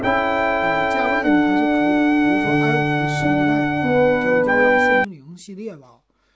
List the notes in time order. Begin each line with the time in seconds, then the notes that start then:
0.00 C#4 E4 A4 G5
1.22 D4 F#5
2.45 D3
3.21 D4
3.82 B3 B4
4.46 G5